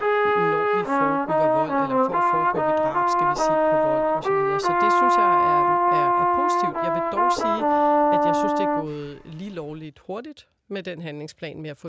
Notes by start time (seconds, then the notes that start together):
0.00 G#4
0.85 C#4
1.28 D#4
1.68 C#4
1.89 C4
2.13 F4
2.56 D#4
2.94 F4
3.38 D#4
4.24 G4
4.63 F4
6.74 E4
7.16 F4
7.39 E4
7.59 D4